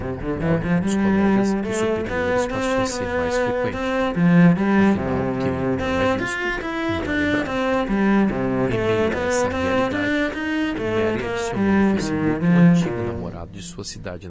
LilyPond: \new Staff \with { instrumentName = "cello" } { \time 4/4 \tempo 4 = 145 c8 d8 e8 f8 g2 | a4 b4 c'4 b4~ | b4 c'4 f4 g4 | c2 c'4 f'4 |
e'4 d'4 c'4 g4 | c4 a4 b4 c'4 | d'4 dis'4 a4 ais4 | g4 dis4 f4 ais,4 | }